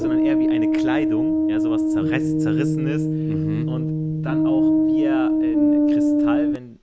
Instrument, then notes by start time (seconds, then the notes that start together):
tuba
0.00 D#4
1.99 D#3
4.27 D#4
5.52 D4